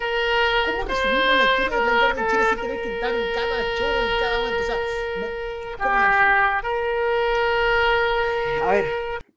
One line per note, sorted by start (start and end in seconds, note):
0.00 0.84 A#4
0.88 1.70 C5
1.70 2.13 A#4
2.16 2.56 A4
2.56 5.77 A#4
5.78 6.62 G4
6.62 9.19 A#4